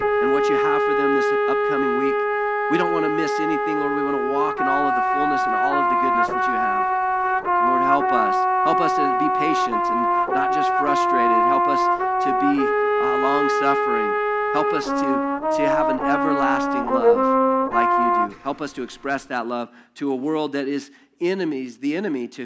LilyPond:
\new Staff \with { instrumentName = "trombone" } { \time 4/4 \tempo 4 = 105 gis'1~ | gis'1 | fis'2 f'4 fis'4~ | fis'4 f'4 fis'2~ |
fis'4 f'4 fis'4 f'4~ | f'4 fis'4 gis'2~ | gis'2 cis'4 dis'4 | cis'4. c'16 ais16 c'4 f'4 | }